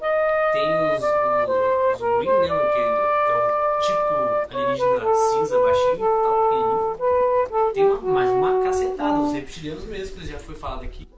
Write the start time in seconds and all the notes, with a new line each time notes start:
0.00 D#5
1.00 D5
1.46 C5
1.99 A#4
2.23 C5
2.47 D5
4.51 C#5
4.76 B4
4.99 A4
5.48 B4
5.96 A4
6.98 B4
7.49 A4
7.72 G4
8.00 F#4
8.96 D4